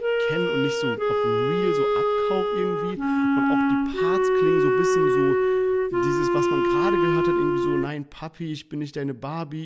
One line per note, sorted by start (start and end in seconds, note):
0.00 0.97 A#4
0.97 2.94 G#4
2.96 3.93 C#4
3.93 5.90 F#4
5.90 7.87 F4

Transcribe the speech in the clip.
kenne und nicht so auf Real so abkauf irgendwie. Und auch die Parts klingen so ein bisschen so, dieses, was man gerade gehört hat, irgendwie so, nein, Papi, ich bin nicht deine Barbie,